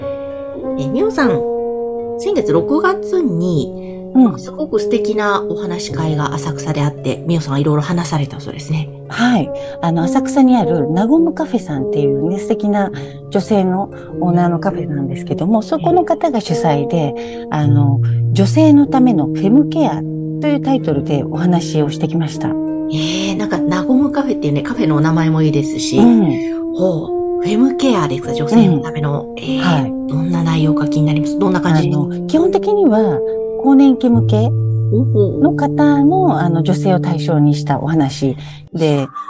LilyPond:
\new Staff \with { instrumentName = "tuba" } { \time 4/4 \tempo 4 = 51 cis'8 c'8 ais4 gis4 fis4 | gis4 cis2. | cis'8 c'8 ais8 fis8 gis4 cis4 | dis8 f8 fis8 gis8 ais4 ais,4 |
dis2. dis'4 | d'4 dis'4 e'4 f'4 | ais4 c'4 d'4 f8 g8 | a4 a,4 d2 | }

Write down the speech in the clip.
え、みおさん、先月6月に、うんすごく素敵なお話し会が浅草であって、みおさんはいろいろ話されたそうですね。はい。あの、浅草にある、なごむカフェさんっていうね、素敵な女性のオーナーのカフェなんですけども、そこの方が主催で、あの、女性のためのフェムケアというタイトルでお話をしてきました。ええなんか、なごむカフェっていうね、カフェのお名前もいいですし、うん。ほう、フェムケアですか、女性のための、えーはいどんな内容か気になります？どんな感じの、基本的には、更年期向けの方の、あの、女性を対象にしたお話で、